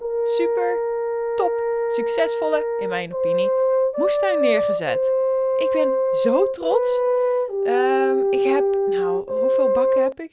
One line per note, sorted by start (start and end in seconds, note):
0.00 3.09 A#4
3.10 3.93 C5
3.93 4.82 D5
4.85 6.60 C5
6.60 7.48 B4
7.48 9.25 G4
9.27 10.12 C5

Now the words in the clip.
super top succesvolle, in mijn opinie, moestuin neergezet. Ik ben zo trots. Um, ik heb, nou, hoeveel bakken heb ik?